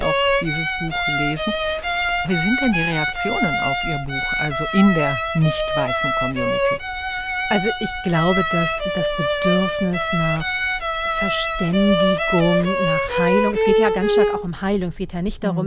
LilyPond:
\new Staff \with { instrumentName = "violin" } { \time 4/4 \tempo 4 = 133 cis''4 fis''4 f''4 dis''4 | f''4 fis''4 gis''8 fis''8 f''4~ | f''4 fis''4 e''2 | dis''4 e''4 cis''4 fis''4~ |
fis''2 e''4. d''8~ | d''2 e''4 fis''4 | e''2 d''4 e''8 d''8 | cis''4 b'4 a'4 gis'4 | }